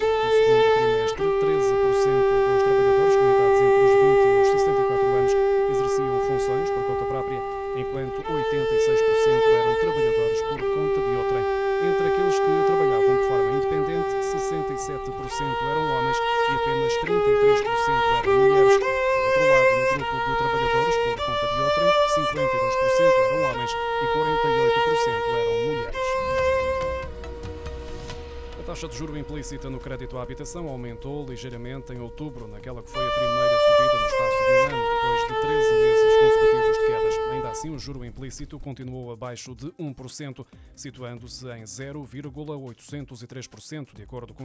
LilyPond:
\new Staff \with { instrumentName = "violin" } { \time 4/4 \tempo 4 = 51 a'4 g'2.~ | g'2. a'4~ | a'4 g'2.~ | g'4 ais'4. gis'8 ais'8 g'8 |
c''4 ais'4 d''4 c''4 | ais'2 c''4 ais'4~ | ais'1 | d''4 c''8 ais'8 a'2 | }